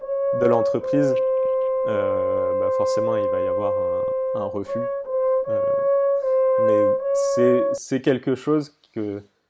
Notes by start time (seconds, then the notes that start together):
0.00 C#5
0.79 C5
4.65 C#5
5.05 C5
5.44 C#5
6.21 C5
6.99 C#5